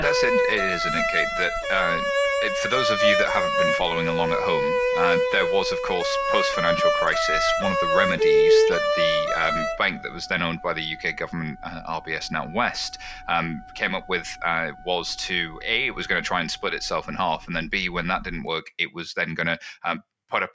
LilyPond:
\new Staff \with { instrumentName = "violin" } { \time 4/4 \tempo 4 = 110 b'4 e''2 cis''4~ | cis''4 d''4 cis''4 b'4~ | b'2. cis''4 | d''4 e''4 cis''4 a'4 |
d''4 e''4 fis''2~ | fis''1~ | fis''1~ | fis''1 | }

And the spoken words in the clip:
That's it, it, isn't it, Kate? That uh, it, for those of you that haven't been following along at home, uh, there was, of course, post financial crisis, one of the remedies that the um, bank that was then owned by the UK government, uh, RBS NatWest, um, came up with uh, was to A, it was going to try and split itself in half. And then B, when that didn't work, it was then going to um, put up